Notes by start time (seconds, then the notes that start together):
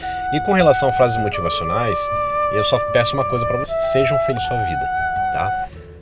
0.00 F#5
1.32 D5
3.67 E5
4.32 F#5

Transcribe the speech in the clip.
E com relação a frases motivacionais, eu só peço uma coisa para você: sejam felizes na sua vida, tá?